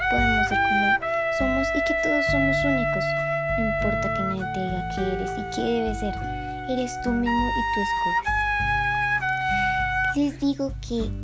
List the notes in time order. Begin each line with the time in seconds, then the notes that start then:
0.00 F#5
0.50 G5
1.01 E5
4.38 F#5
7.25 A#5
8.24 G#5
9.20 F#5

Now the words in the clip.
podemos ser como somos y que todos somos únicos. No importa que nadie te diga qué eres y qué debes ser, eres tú mismo y tú escoges les digo que,